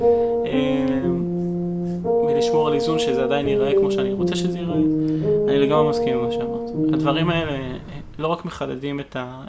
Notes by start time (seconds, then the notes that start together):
0.00 A#3
0.52 C4
1.01 F3
2.04 A#3
3.44 G#3
3.69 G3
4.18 F3
4.70 D#3
5.22 G#3
5.72 A#3
6.73 D#3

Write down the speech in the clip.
אה, ולשמור על איזון שזה עדיין ייראה כמו שאני רוצה שזה ייראה. אני לגמרי מסכים עם מה שאמרת. הדברים האלה אה, לא רק מחדדים את, ה...